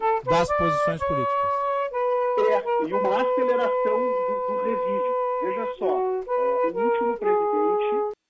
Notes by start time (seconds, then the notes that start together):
0.00 A4
0.25 B4
0.47 D5
0.98 C#5
1.90 B4
2.62 A#4
2.90 B4
5.76 F#4
6.25 B4
6.72 A#4
7.18 G#4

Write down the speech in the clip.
das posições políticas. É, e uma aceleração do, do revide. Veja só, é, o último presidente,